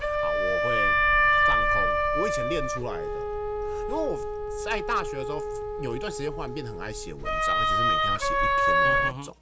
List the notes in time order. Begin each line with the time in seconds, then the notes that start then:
0.00 D5
2.80 G#4
7.24 D#5
8.20 C#5